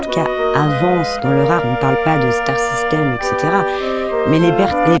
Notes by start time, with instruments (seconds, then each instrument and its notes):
0.00 bassoon B3, clarinet F#4, flute D#5, oboe D#5
0.36 bassoon A#3
0.63 bassoon G#3, clarinet B4, flute F5
1.22 bassoon A#3, clarinet A#4, oboe D5
3.18 bassoon B3, clarinet G4, flute G5
3.78 bassoon C4, flute D#5
4.07 bassoon A#3, oboe C5
4.37 bassoon A3, clarinet F4, flute F5
4.68 bassoon B3, clarinet D4, oboe D5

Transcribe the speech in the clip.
tout cas, avancent dans leur art, on ne parle pas de star system, etc. Mais les, les